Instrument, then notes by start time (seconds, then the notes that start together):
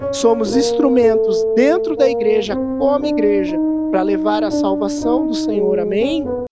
tuba
0.00 C#4
0.51 A#3
1.01 A3
1.97 A#3
2.50 C4
3.02 D4
3.47 D#4
4.50 D4
5.01 D#4
5.51 G#3
6.00 C#4
6.25 B3